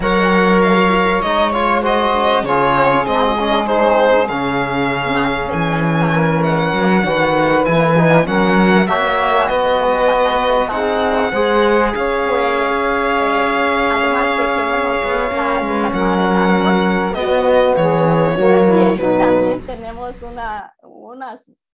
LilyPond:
<<
  \new Staff \with { instrumentName = "violin" } { \time 4/4 \tempo 4 = 98 fis''4 f''4 dis''8 cis''8 dis''4 | cis''4 dis''4 c''4 f''4~ | f''4 gis''4. fis''4.~ | fis''8 gis''4 fis''4 e''4 dis''8~ |
dis''4. fis''2 f''8~ | f''1~ | f''2 fis''2 | dis''4 cis''2 b'4 | }
  \new Staff \with { instrumentName = "saxophone" } { \time 4/4 cis''2. c''4 | gis'1~ | gis'2 ais'4. b'8~ | b'4. ais'4 cis''4 b'8~ |
b'4. gis'4 c''4 cis''8~ | cis''1~ | cis''4. b'8 ais'2 | fis'4 gis'4 fis'8 e'8 dis'4 | }
  \new Staff \with { instrumentName = "trombone" } { \time 4/4 ais'2 dis'8 f'8 fis'4 | f'4 c'8 cis'8 dis'4 cis'4~ | cis'2.~ cis'8 fis'8~ | fis'8 e'8 dis'8 cis'4 fis'4.~ |
fis'4. dis'4 gis'4.~ | gis'1~ | gis'4 cis'2. | b2 ais4 fis4 | }
  \new Staff \with { instrumentName = "cello" } { \time 4/4 fis2 gis2 | cis4 gis2 cis4~ | cis4 e2 fis8 dis8~ | dis8 e4 fis4 ais4 b8~ |
b4. c'4 gis4 cis'8~ | cis'1~ | cis'8 b8 ais8 gis8 fis2 | b4 e4 fis4 b,4 | }
>>